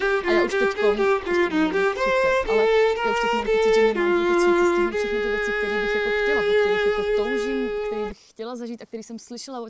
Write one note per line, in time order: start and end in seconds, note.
0.00 0.23 G4
0.23 0.48 F4
0.51 0.75 G4
0.76 0.97 G#4
0.97 1.21 G4
1.26 1.50 F4
1.50 1.72 D#4
1.72 1.96 G4
1.96 2.45 C5
2.46 2.95 A4
2.95 3.44 A#4
3.46 3.95 A4
3.95 4.91 F4
4.91 8.11 G#4